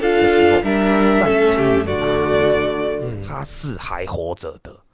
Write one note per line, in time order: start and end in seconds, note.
0.00 0.62 D4
0.00 0.63 F4
0.00 0.62 A4
0.00 0.64 F5
0.62 1.24 G3
0.62 1.24 D4
0.62 1.24 A#4
0.62 1.86 E5
1.24 1.86 A3
1.24 1.84 C#4
1.24 1.55 A4
1.57 1.86 G4
1.84 3.10 D3
1.84 3.08 A3
1.84 3.10 F#4
1.84 3.10 D5